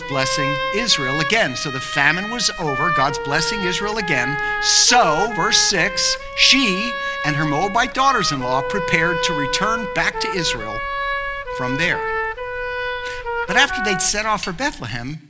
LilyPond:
\new Staff \with { instrumentName = "oboe" } { \time 4/4 \tempo 4 = 136 c''2 cis''4 dis''4~ | dis''2 d''4 ais'4~ | ais'4 gis'2 ais'4 | gis'4 c''4 cis''2~ |
cis''2 dis''4 b'4~ | b'2. a'8 b'8 | cis''2 b'4 a'4 | b'2 ais'8 b'8 fis'4 | }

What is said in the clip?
blessing Israel again. So the famine was over. God's blessing Israel again. So, verse 6, she and her Moabite daughters in law prepared to return back to Israel from there. But after they'd set off for Bethlehem,